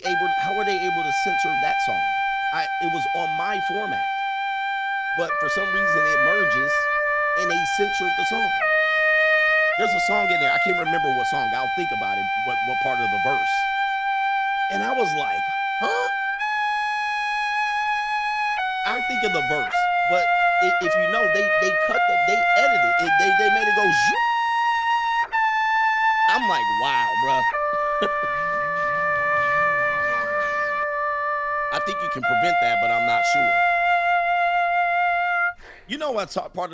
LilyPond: \new Staff \with { instrumentName = "trumpet" } { \time 4/4 \tempo 4 = 54 g''1~ | g''8. d''2 g''4 dis''16~ | dis''8. f''4 g''2~ g''16~ | g''2~ g''8. gis''4~ gis''16~ |
gis''8. fis''4 f''4 dis''4 f''16~ | f''8. g''8 gis''8 ais''4 a''4 ais''16~ | ais''8. d''2.~ d''16~ | d''4 f''2. | }